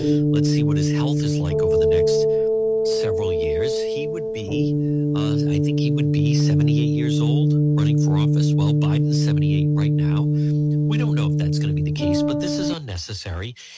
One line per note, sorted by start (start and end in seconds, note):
0.00 1.48 D3
1.48 4.48 A3
4.49 11.98 D3
11.98 12.73 D4